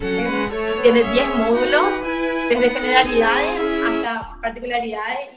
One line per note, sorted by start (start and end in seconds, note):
0.00 0.26 F#3
0.00 0.48 C#4
0.00 0.24 A4
0.00 0.51 F#5
0.24 0.51 G#3
0.24 0.49 B4
0.48 0.76 A3
0.48 0.98 A4
0.48 1.01 C#5
0.48 1.52 C#5
0.76 1.02 B3
0.99 1.52 C#4
0.99 1.50 G#4
0.99 1.52 E5
1.51 2.02 D#4
1.51 2.02 F#4
1.51 2.79 B4
1.51 2.03 F#5
2.02 2.53 E4
2.02 2.54 G#5
2.53 3.05 B3
2.53 3.55 D#4
2.53 3.04 F#5
2.80 3.05 A4
3.04 3.56 C4
3.04 4.06 G#4
3.04 3.55 G#5
3.55 4.06 C#4
3.55 4.06 E4
3.55 4.06 E5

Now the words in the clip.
eh, tiene 10 módulos, desde generalidades hasta particularidades